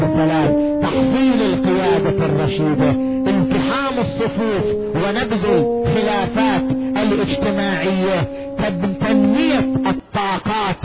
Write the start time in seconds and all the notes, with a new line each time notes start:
0.00 D#4
0.45 D4
0.92 C4
1.82 G3
2.75 C4
3.63 C#4
4.56 G#3
5.45 A#3
6.35 C4
7.28 C#4
9.07 C4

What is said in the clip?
الثلاث تحصيل القيادة الرشيدة. التحام الصفوف ونبذ الخلافات الاجتماعية تنمية الطاقات